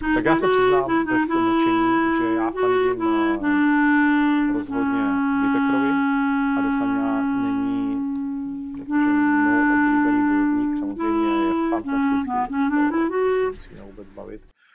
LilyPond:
\new Staff \with { instrumentName = "clarinet" } { \time 4/4 \tempo 4 = 142 dis'8 e'8 fis'4 e'8 dis'8 e'4~ | e'2 fis'4 e'4 | d'2. cis'4~ | cis'1~ |
cis'1~ | cis'4 d'2.~ | d'2 e'2 | cis'4 b8 cis'8 d'8 e'8 fis'4 | }